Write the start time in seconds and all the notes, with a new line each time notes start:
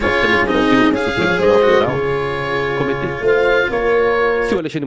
0.00 C#4 F4 G#4 C#5
0.46 C4 D#4 D#5
0.91 C#4 G#4 F5
1.17 F3 C#5
1.38 G#3 C5 D#5
1.61 F#4
1.82 C#3 F4 G#4 C#5
3.20 A3 C5
3.27 F5
3.69 A#3 A#4 C#5